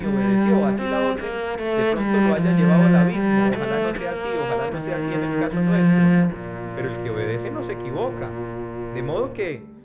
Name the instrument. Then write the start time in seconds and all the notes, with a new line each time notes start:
cello
0.02 G3
0.78 C4
1.20 A#3
1.59 A3
1.97 G3
2.37 F3
3.13 G3
3.55 A3
3.97 A#3
4.72 D#3
5.52 F3
6.32 A#2